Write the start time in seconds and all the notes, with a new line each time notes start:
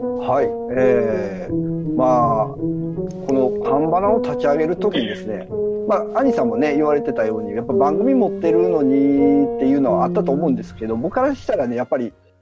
0.00 B3
0.37 A#3
0.76 G#3
1.10 F#3
1.49 E3
1.84 D#3
2.20 C#3
2.58 E3
2.96 F#3
3.29 G#3
3.63 A#3
4.05 B3
4.76 F#3
5.50 G#3
6.23 A#3
7.70 G3
8.42 A3
9.17 A#3
9.86 F3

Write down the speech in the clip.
はい。えー、まあ、この半ばなを立ち上げるときにですね、まあ、兄さんもね、言われてたように、やっぱ番組持ってるのにっていうのはあったと思うんですけど、僕からしたらね、やっぱり、